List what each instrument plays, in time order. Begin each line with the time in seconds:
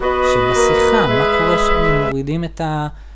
0.00 bassoon B3, clarinet F#4, oboe B4, flute D#5
0.54 bassoon A#3
1.07 bassoon G#3, clarinet G#4, flute E5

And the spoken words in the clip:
שבשיחה, מה קורה שם אם מורידים את, ה,